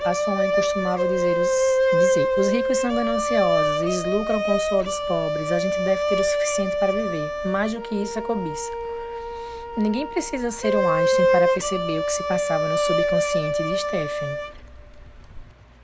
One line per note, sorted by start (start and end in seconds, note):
0.00 0.97 D5
0.97 2.89 C5
2.89 3.85 D5
3.85 4.82 D#5
4.85 7.74 D5
7.74 10.62 A#4
10.62 11.59 C5
11.61 14.51 D5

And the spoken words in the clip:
a sua mãe costumava dizer os, dizer: os ricos são gananciosos, eles lucram com o suor dos pobres, a gente deve ter o suficiente para viver. Mais do que isso é cobiça. Ninguém precisa ser um Einstein para perceber o que se passava no subconsciente de Stephen.